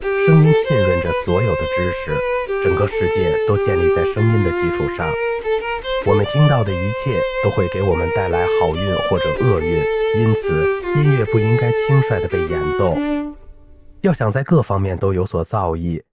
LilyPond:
\new Staff \with { instrumentName = "violin" } { \time 4/4 \tempo 4 = 144 g'4 a'8 c''4 b'8 c''4~ | c''4 b'4 g'4 a'4~ | a'8 g'4. f'2 | ais'4 a'8 ais'8 c''8 a'8 d''4 |
c''2. ais'4 | a'4 d''4 c''8 g'8 a'4~ | a'4 g'4 f'8 g'8 a'4~ | a'4. g'8 fis'4 d'4 | }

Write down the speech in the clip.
声音浸润着所有的知识，整个世界都建立在声音的基础上。我们听到的一切都会给我们带来好运或者厄运，因此音乐不应该轻率地被演奏。要想在各方面都有所造诣。